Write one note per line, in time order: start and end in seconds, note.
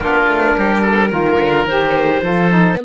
0.00 0.27 A#3
0.00 1.10 D4
0.00 0.57 F4
0.00 1.65 A#4
0.27 0.55 A3
0.57 1.12 G3
0.57 0.81 G4
0.81 1.09 A4
1.09 1.36 D#3
1.09 1.66 F4
1.09 2.20 A#4
1.36 1.64 D3
1.65 2.21 D#3
1.65 2.21 G4
1.65 2.77 C5
2.21 2.77 F3
2.21 2.49 F4
2.21 2.77 A4
2.49 2.77 D#4